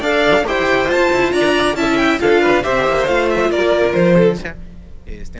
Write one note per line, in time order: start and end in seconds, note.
0.00 0.44 D4
0.00 0.44 A4
0.00 0.43 D5
0.00 0.45 F5
0.44 0.88 E4
0.44 0.87 G4
0.44 1.33 C5
0.44 0.91 G5
0.87 1.74 F4
0.87 1.09 F4
0.87 1.31 A5
1.12 1.32 E4
1.31 1.74 D4
1.31 1.76 D5
1.31 1.75 A#5
1.74 2.18 C#4
1.74 2.19 E4
1.74 2.20 E5
1.74 1.97 A5
1.97 2.18 G5
2.19 2.64 D4
2.19 2.62 F4
2.19 2.41 A4
2.19 2.63 F5
2.41 2.63 B4
2.62 2.86 C4
2.62 3.06 G4
2.62 3.50 C5
2.62 3.06 E5
2.86 3.07 A#3
3.06 3.49 A3
3.06 4.38 F4
3.06 3.28 F5
3.30 3.51 E5
3.49 3.93 A#3
3.49 4.15 A#4
3.49 3.93 D5
3.93 4.38 F3
3.93 4.36 C5
4.15 4.37 A4